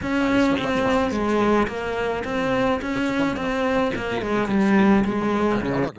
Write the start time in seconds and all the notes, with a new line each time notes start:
0.02 C#4
0.58 C4
1.11 G#3
1.67 A#3
2.24 C4
2.81 C#4
3.36 C4
3.95 A#3
4.21 G#3
4.48 G3
5.04 G#3
5.61 C#3